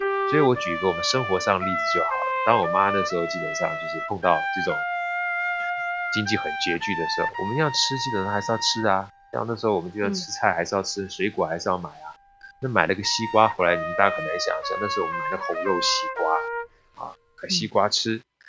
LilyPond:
\new Staff \with { instrumentName = "trumpet" } { \time 4/4 \tempo 4 = 115 g'4 d''2 e''4 | c''4 d''4 e''2 | g''4 f''2. | g''4 a''4 ais''2~ |
ais''4 g''2.~ | g''1~ | g''4 ais''4 dis''2 | cis''4 c''8 cis''16 dis''16 c''4 ais'4 | }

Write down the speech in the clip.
所以我举一个我们生活上的例子就好了。当我妈那时候基本上就是碰到这种经济很拮据的时候，我们要吃基本上还是要吃啊，像那时候我们就要吃菜还是要吃，水果还是要买啊。那买了个西瓜回来，你们大家很难想象，那时候我们买的红肉西瓜啊，买西瓜吃，嗯，